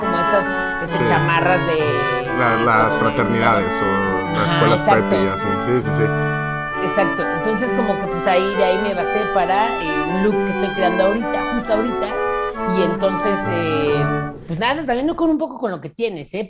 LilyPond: <<
  \new Staff \with { instrumentName = "oboe" } { \time 4/4 \tempo 4 = 134 a'2 b'4 cis''4 | d''4 cis''4 b'4 e''4~ | e''4 fis''2 e''4~ | e''4 d''2.~ |
d''2 e''4 fis''4 | g''4 a''2 g''4~ | g''4 fis''4 e''4 d''4 | cis''4 d''4 e''4 d''4 | }
  \new Staff \with { instrumentName = "oboe" } { \time 4/4 e'4 fis'4 gis'4 ais'4 | b'4 g'4 fis'4 b'4 | a'4. g'8 a'8 fis'8 b'4 | a'8 g'8 fis'2 a'4 |
g'8 a'8 b'4 c''2 | d''4 e''4 d''8 c''8 b'4 | c''4 d''4 g'8 a'8 b'4 | e'4 a'8 g'4. fis'4 | }
  \new Staff \with { instrumentName = "saxophone" } { \time 4/4 cis'2 d'4 e'4 | fis'4 e'4 d'2 | cis'4 d'2. | cis'4 a2 fis'8 e'8 |
d'4 g'2 a'4 | g'2 fis'4 g'8 fis'8 | e'4 d'4 e'8 fis'8 gis'4 | a'4 d'4. cis'8 a4 | }
  \new Staff \with { instrumentName = "double bass" } { \time 4/4 a8 gis8 fis4 e8 d8 cis4 | b,8 b4 ais8 b8 a8 g4 | a8 g8 fis8 e8 d4 g4 | a4 d2 d'8 cis'8 |
b4 g4 c'4 b8 a8 | b4 c'4 d'4 g4 | a4 b4 c'4 b4 | a8 g8 fis8 g8 a,4 d4 | }
>>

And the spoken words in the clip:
Como estas este, chamarras de... las fraternidades o las escuelas prepe y así, sí, sí, sí. Exacto, entonces como que pues ahí de ahí me basé para eh, un look que estoy creando ahorita, justo ahorita, y entonces, eh, pues nada, también con un poco con lo que tienes, ¿eh?